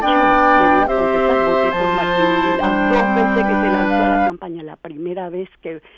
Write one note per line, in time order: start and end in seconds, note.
0.00 0.86 B3
0.00 0.87 D4
0.00 0.86 D5
0.00 0.87 G5
0.86 1.72 C4
0.86 1.72 G4
0.86 3.44 C5
0.86 1.71 E5
1.71 2.58 F3
1.71 2.16 F4
1.71 2.56 A5
2.16 2.58 E4
2.58 4.30 G3
2.58 3.01 D4
2.58 3.87 G5
3.04 3.46 C4
3.44 4.30 D4
3.44 4.29 B4
3.89 4.30 F5